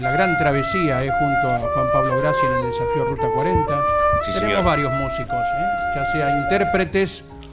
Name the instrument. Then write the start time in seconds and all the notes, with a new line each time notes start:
flute
0.02 F5
0.51 E5
1.06 F5
1.61 D5
2.09 C5
2.61 A#4
3.17 A4
3.67 D5
4.20 E5
5.28 F5